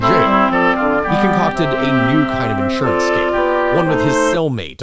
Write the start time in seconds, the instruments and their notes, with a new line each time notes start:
0.00 bassoon A3, clarinet C4, oboe E4, flute C5
0.24 bassoon G3
0.49 bassoon F3, oboe A4, flute D5
0.76 bassoon D3, oboe F4
1.03 bassoon G3, clarinet B3, oboe G4
1.52 bassoon C3, clarinet C4, flute E5
2.56 bassoon C4
2.81 clarinet F4, oboe A4, flute D5
3.32 bassoon B3, oboe G4
3.84 bassoon A3, clarinet D#4, flute C5
3.99 oboe C5